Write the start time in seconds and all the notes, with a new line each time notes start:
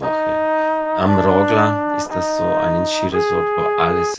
0.02 D#4
1.05 D4
2.09 D#4
3.12 G#4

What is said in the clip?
Woche. Am Rogla ist das so ein Skiresort, wo alles